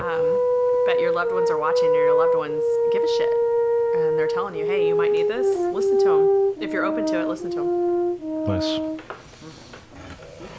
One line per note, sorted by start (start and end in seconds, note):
0.00 1.21 B4
1.21 1.61 A#4
1.61 2.44 B4
2.45 4.51 A#4
4.51 5.33 G#4
5.34 5.54 G4
5.54 5.72 F4
5.72 6.54 G4
6.56 7.38 D#4
7.39 8.19 F4
8.19 9.01 D#4